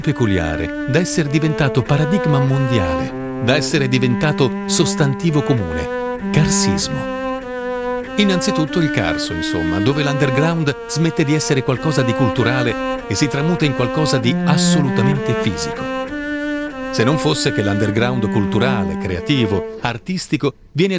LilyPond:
\new Staff \with { instrumentName = "cello" } { \time 4/4 \tempo 4 = 97 d'2 a4 b4 | c'4 c4 g2~ | g8 a8 b4 g4 c'4 | b4 c'4 d'4 dis'4 |
c'4 ais2 c'4 | d'8 c'8 ais4 c'4 f4 | g8 a8 ais8 c'8 d'4 c'4 | d'4 g2 a4 | }